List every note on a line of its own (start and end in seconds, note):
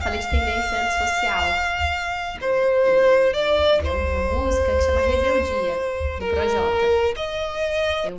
0.00 2.38 F5
2.41 3.33 C5
3.33 3.81 D5
3.84 6.19 C5
6.19 7.15 A#4
7.16 8.09 D#5